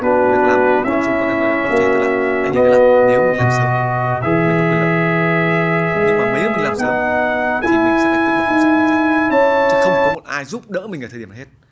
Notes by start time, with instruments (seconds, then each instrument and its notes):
0.00 tuba B3, trombone D4, horn F#4, trumpet B4
0.83 tuba C#4, trombone C#4, horn E4, trumpet E5
1.69 tuba A#3, horn F#4
2.52 tuba B3, trombone B3, trumpet D#5
3.37 tuba B2, trombone F#4, horn B4
4.21 tuba E3, trombone G#4, trumpet E5
5.95 tuba G#3
6.77 tuba B3, trombone D#4, trumpet F#5
7.61 tuba E4, trombone E4, trumpet G#5
8.46 tuba D#4
9.29 tuba C#4, horn C#5, trumpet A5